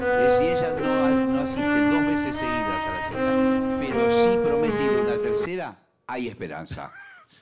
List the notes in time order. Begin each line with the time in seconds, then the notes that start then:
0.00 B3
0.79 C4
1.57 D4
2.34 D#4
3.13 C4
3.92 A#3
4.68 G#3